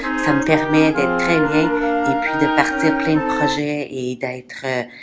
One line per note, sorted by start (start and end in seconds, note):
0.00 0.24 C4
0.00 0.67 D#4
0.00 0.46 G#4
0.00 0.46 C5
0.24 0.45 C#4
0.45 0.68 D#4
0.45 0.91 G4
0.45 0.89 A#4
0.70 0.94 D#3
0.70 0.93 C#4
0.89 1.36 F3
0.89 1.37 C4
0.89 1.81 F4
0.89 1.34 G#4
1.36 2.23 A#3
1.36 2.25 D4
1.36 1.80 A#4
1.80 3.14 A#4
1.80 2.25 F5
2.23 2.67 D#4
2.23 3.58 D#4
2.23 3.14 G5
2.70 3.13 C#4
3.13 3.57 C4
3.13 3.58 A4
3.13 3.59 A5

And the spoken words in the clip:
ça me permet d'être très bien et puis de partir plein de projets et d'être euh,